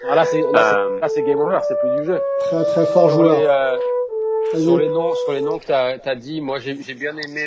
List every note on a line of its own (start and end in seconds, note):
0.00 1.02 B4
1.02 1.53 A4
1.54 2.05 D5
2.05 2.56 C#5
2.56 3.33 D5
3.33 3.59 C#5
3.61 4.08 B4
4.08 4.60 A4
4.61 5.34 B4
5.34 5.60 A4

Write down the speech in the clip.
Ah, là, c'est là, c'est- Euh, c'est game over, c'est plus du jeu. Très très fort Sur joueur. les, euh, sur les noms, sur les noms que t'as as dit, moi j'ai j'ai bien aimé